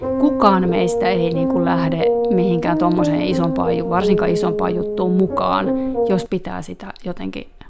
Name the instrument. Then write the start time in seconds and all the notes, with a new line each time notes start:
tuba
0.01 C4
0.68 A#3
1.34 C4
1.98 A#3
2.63 D#4
2.97 D4
3.31 C4
3.63 A#3
3.97 G#3
5.29 C#4
5.64 C4
5.94 A#3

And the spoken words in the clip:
kukaan meistä ei niin kuin lähde mihinkään tuommoiseen isompaan, varsinkaan isompaan juttuun mukaan, jos pitää sitä jotenkin